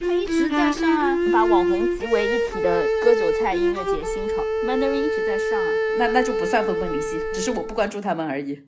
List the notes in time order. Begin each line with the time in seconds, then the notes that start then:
0.01 F4
0.27 E4
0.50 D4
0.77 E4
1.00 F4
2.00 A#4
2.51 A4
3.51 F4
3.75 G4
4.02 A4